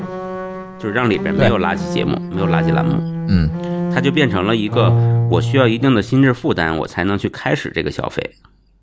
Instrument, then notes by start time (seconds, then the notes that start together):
double bass
0.00 F#3
1.17 G3
1.78 F3
2.36 E3
3.51 F3
4.69 A#2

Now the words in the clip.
就是让里边没有垃圾节目，没有垃圾栏目，嗯，它就变成了一个我需要一定的心智负担，我才能去开始这个消费。